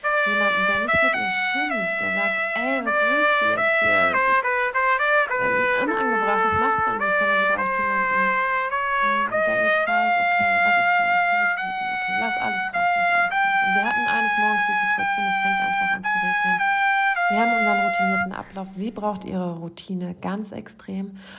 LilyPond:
\new Staff \with { instrumentName = "trumpet" } { \time 4/4 \tempo 4 = 105 d''4. e''8 fis''4 e''4~ | e''4 d''4~ d''16 e''4 c''8 b'16~ | b'16 c''8 d''8 b'4 a'4.~ a'16~ | a'16 d''4 c''2 cis''8.~ |
cis''16 dis''4 f''2~ f''8.~ | f''16 fis''2 f''4 g''8.~ | g''16 gis''2 g''4.~ g''16 | gis''4 g''4 f''2 | }